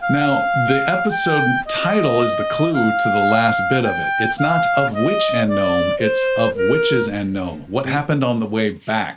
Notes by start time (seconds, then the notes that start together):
0.00 F5
1.09 G5
1.65 D#5
2.72 F5
3.82 G5
4.37 F5
4.92 D#5
5.47 D5
5.99 C5
6.55 A#4